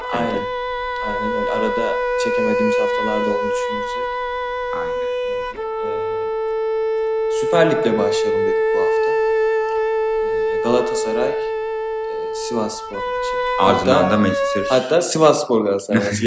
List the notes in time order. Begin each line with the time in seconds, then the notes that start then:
0.00 B4
5.56 A4
12.93 B4
13.89 C#5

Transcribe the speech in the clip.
Aynen. Aynen öyle. Arada çekemediğimiz haftalarda olduğunu düşünürsek Aynen. öyle. E, Süper Lig'le başlayalım dedik bu hafta. E, Galatasaray e, Sivas Spor maçı. Ardından da Manchester. Hatta Sivas Spor Galatasaray maçı.